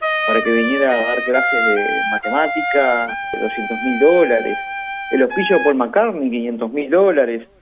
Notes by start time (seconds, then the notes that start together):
0.01 D#5
0.44 D5
0.88 D#5
1.33 F5
1.75 G5
2.22 F5
3.07 G5
5.29 G#5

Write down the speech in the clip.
para que viniera a dar clases de matemática, 200 mil dólares. El auspicio Paul McCartney, 500 mil dólares.